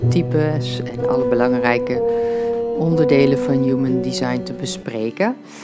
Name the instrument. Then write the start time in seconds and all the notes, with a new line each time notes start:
tuba
0.01 B2
0.97 B3
1.93 A#3
2.90 B3
3.86 F#3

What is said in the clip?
types en alle belangrijke onderdelen van Human Design te bespreken.